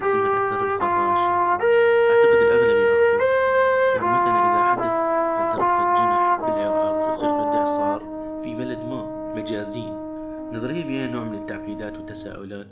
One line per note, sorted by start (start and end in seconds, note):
0.01 0.80 G4
0.80 1.59 F4
1.59 3.19 A#4
3.19 3.99 C5
4.00 4.78 F4
4.78 5.58 E4
5.59 6.39 F4
6.39 7.19 D#4
7.19 7.98 D4
7.98 12.38 D#4